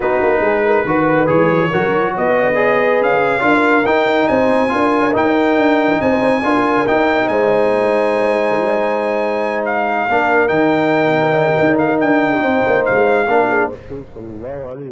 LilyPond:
<<
  \new Staff \with { instrumentName = "trumpet" } { \time 4/4 \tempo 4 = 140 b'2. cis''4~ | cis''4 dis''2 f''4~ | f''4 g''4 gis''2 | g''2 gis''2 |
g''4 gis''2.~ | gis''2~ gis''8 f''4.~ | f''8 g''2. f''8 | g''2 f''2 | }
  \new Staff \with { instrumentName = "horn" } { \time 4/4 fis'4 gis'8 ais'8 b'2 | ais'4 b'2. | ais'2 c''4 ais'4~ | ais'2 c''4 ais'4~ |
ais'4 c''2.~ | c''2.~ c''8 ais'8~ | ais'1~ | ais'4 c''2 ais'8 gis'8 | }
  \new Staff \with { instrumentName = "trombone" } { \time 4/4 dis'2 fis'4 gis'4 | fis'2 gis'2 | f'4 dis'2 f'4 | dis'2. f'4 |
dis'1~ | dis'2.~ dis'8 d'8~ | d'8 dis'2.~ dis'8~ | dis'2. d'4 | }
  \new Staff \with { instrumentName = "tuba" } { \time 4/4 b8 ais8 gis4 dis4 e4 | fis4 b2 cis'4 | d'4 dis'4 c'4 d'4 | dis'4 d'4 c'4 d'4 |
dis'4 gis2.~ | gis2.~ gis8 ais8~ | ais8 dis2~ dis8 dis'4 | d'4 c'8 ais8 gis4 ais4 | }
>>